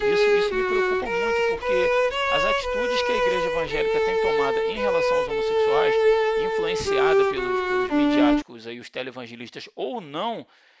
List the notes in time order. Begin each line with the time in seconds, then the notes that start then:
0.00 G#4
0.50 F#4
1.05 A#4
1.61 B4
2.11 C#5
2.62 B4
3.69 A4
4.76 B4
5.28 A4
6.84 G4
7.36 F#4
7.89 D4